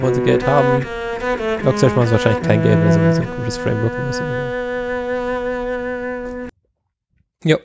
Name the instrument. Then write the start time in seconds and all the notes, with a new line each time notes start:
cello
0.01 B2
0.41 B3
0.83 A#3
1.20 B3
1.38 A3
1.60 G#3
2.05 B3
2.41 E3
3.25 B3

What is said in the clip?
wollen sie Geld haben. Logstash machen sie wahrscheinlich kein Geld, weil das irgendwie so ein komisches Framework nur ist oder so. Ja,